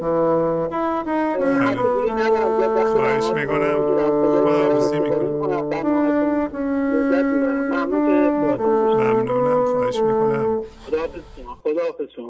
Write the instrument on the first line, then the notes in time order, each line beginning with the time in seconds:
bassoon
0.00 E3
0.70 E4
1.05 D#4
1.38 C#4
1.75 B3
2.06 A3
3.46 D3
5.81 D4
6.52 C#4
7.89 D4
8.57 A3
9.25 B3
9.92 A3